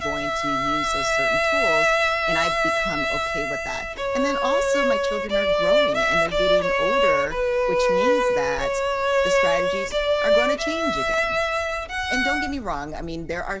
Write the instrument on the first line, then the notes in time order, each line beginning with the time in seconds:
violin
0.00 E5
3.97 C#5
5.29 D5
5.94 E5
6.31 D5
6.61 C#5
7.30 B4
8.58 C#5
9.91 D5
10.57 E5
11.88 F#5